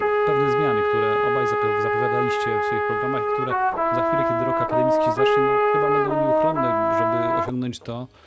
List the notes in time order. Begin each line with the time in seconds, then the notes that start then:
0.00 G#4
3.49 F#4
3.76 E4
4.70 D#4
5.16 G#4
6.09 D#4
6.55 E4